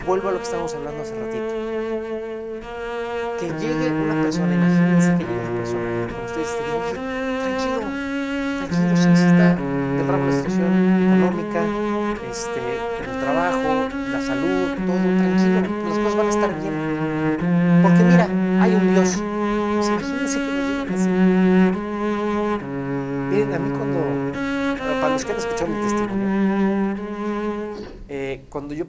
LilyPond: \new Staff \with { instrumentName = "cello" } { \time 4/4 \tempo 4 = 69 ais4 a2 ais4 | dis4 f4 ais,4 ais4 | c'4 cis'4 f4 cis4 | fis4 gis4 ais4 c'4 |
cis'4 fis4 gis4 dis4 | f4 fis4 gis4 cis'4 | fis4 gis4 cis2 | cis'8 c'8 ais8 gis8 g4 gis4 | }